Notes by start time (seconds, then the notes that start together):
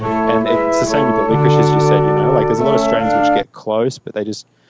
0.00 A3 E4 A4 C#5
0.43 G#3 B4 E5
0.86 A3 A4 C#5
1.28 D3 F#4 D5
2.57 A3 C#4 E5
2.98 D4 F5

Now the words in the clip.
And it's the same with the licorice, as you said, you know, like there's a lot of strains which get close, but they just